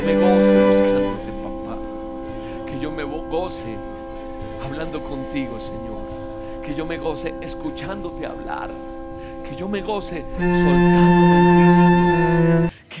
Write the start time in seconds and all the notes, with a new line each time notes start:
0.00 G3 D4 B4 G5
1.14 C4 E4 C5
10.37 F3 F4 A5
12.11 E3